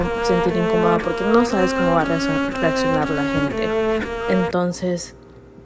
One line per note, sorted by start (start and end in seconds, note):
0.01 0.49 A#3
0.49 1.00 A3
1.01 1.50 A#3
1.50 2.00 C4
2.01 2.52 C#4
2.52 3.02 C4
3.03 3.51 C#4
3.51 4.01 A3
4.03 4.51 A#3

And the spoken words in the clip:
sentir incómoda porque no sabes cómo va a reaccionar la gente. Entonces,